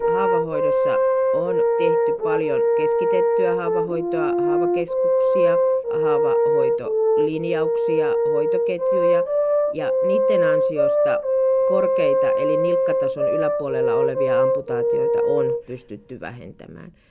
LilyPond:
\new Staff \with { instrumentName = "horn" } { \time 4/4 \tempo 4 = 123 ais'4 c''2 ais'4~ | ais'8 a'8 ais'2~ ais'8 a'8 | f'2 c''2 | ais'2 a'4 ais'4~ |
ais'2 c''4 d''4 | c''2 d''4 c''4~ | c''2. d''4 | ais'4 c''4 ais'2 | }